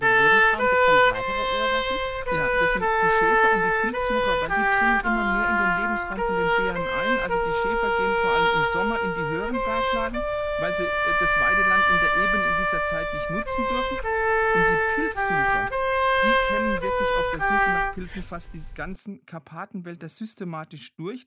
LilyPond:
\new Staff \with { instrumentName = "oboe" } { \time 4/4 \tempo 4 = 107 a'4 b'4 c''2 | b'4 a'2 b'4 | g'4 f'2 ais'4 | c''4 ais'2.~ |
ais'4 c''4 d''2~ | d''1 | c''4 a'2 g'4 | c''2 b'4 g'4 | }